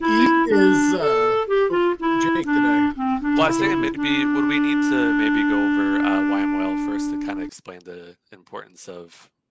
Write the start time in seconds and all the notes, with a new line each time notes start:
0.00 E4
0.48 D4
0.99 A4
1.47 G4
1.70 F4
1.99 E4
2.43 D4
2.95 C4
3.20 D4
3.44 E4
3.95 D4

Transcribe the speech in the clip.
EAT is, uh, Jake, today. Well, I was thinking maybe would we need to maybe go over uh, YMYL first to kind of explain the importance of